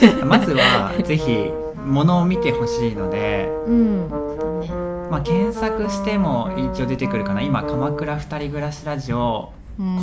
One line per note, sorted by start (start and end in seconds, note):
0.00 0.57 C4
0.57 0.86 G3
0.86 1.15 F3
1.15 1.73 D#3
1.75 2.31 G#3
2.31 2.89 A#3
2.94 4.08 D#3
4.08 4.35 D3
4.35 4.64 D#3
4.67 5.23 F3
5.23 5.53 A#3
5.54 5.81 A3
5.81 6.39 G3
6.43 7.00 F#3
7.00 7.58 G3
7.59 8.17 D3